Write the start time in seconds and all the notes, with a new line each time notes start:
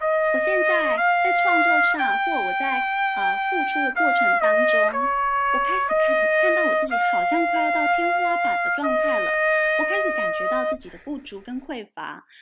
0.00 D#5
0.97 F5
1.98 G5
3.95 F5
4.40 D#5
4.92 C#5
5.88 D#5
6.90 F5
8.82 D#5